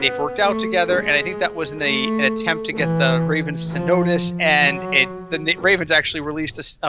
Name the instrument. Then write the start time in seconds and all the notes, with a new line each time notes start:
double bass
0.00 B3
0.43 A3
0.93 G#3
1.85 A3
2.78 E3
3.72 F3
4.64 F#3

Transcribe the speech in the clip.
they've worked out together. And I think that was in a, an attempt to get the Ravens to notice. And it the Ravens actually released a,